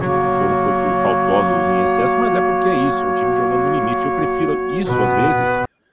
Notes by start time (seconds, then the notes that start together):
0.00 F#3 A#3 F#4 C#5
4.87 B2 B3 B4